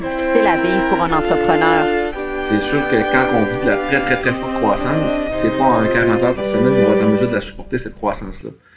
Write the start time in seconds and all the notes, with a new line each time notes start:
0.00 C4 E4 C5 G5
0.56 A#4
1.06 D4 F4 A4 F5
2.11 B3 D4 G4 G5
3.71 F5
4.23 C4 D#5
4.78 D4
5.29 C3 D#4 C5
5.82 F4
6.34 G3 G4 B4 D5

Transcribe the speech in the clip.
difficiles à vivre pour un entrepreneur? C'est sûr que quand on vit de la très, très, très forte croissance, c'est pas en 40 heures par semaine qu'on va être en mesure de la supporter, cette croissance-là.